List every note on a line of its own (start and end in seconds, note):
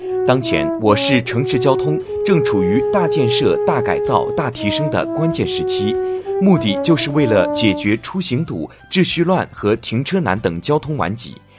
0.00 0.40 F#4
0.40 0.81 E4
0.81 1.22 C#4
1.25 2.05 F#4
2.05 4.55 G#4
4.55 4.97 D#4
4.98 5.39 E4
5.39 6.22 F#4
6.24 6.45 G4
6.46 6.65 E4
6.65 6.85 C#4
6.85 6.96 D4
6.96 7.06 E4
7.06 7.90 D4